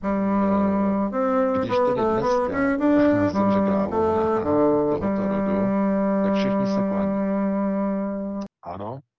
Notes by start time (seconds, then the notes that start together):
0.02 G3
1.11 C4
1.68 B3
1.95 A3
2.21 B3
2.50 C#4
2.79 D4
3.33 G3
3.89 A3
4.42 D3
5.00 G3